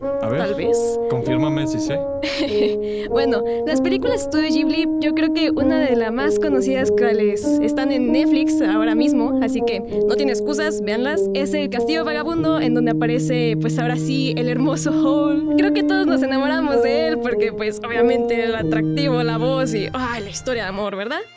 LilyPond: \new Staff \with { instrumentName = "tuba" } { \time 4/4 \tempo 4 = 97 cis'4 ais4 dis'4 cis'4 | gis4 ais4 c'8 cis'8 dis'4~ | dis'4 c'8 ais8 gis8 g8 gis4 | d'4 dis'4. d'8 c'8 ais8 |
gis2 g4 ais4 | dis1 | dis'4 d'4 c'4 ais4 | gis4 ais4 dis2 | }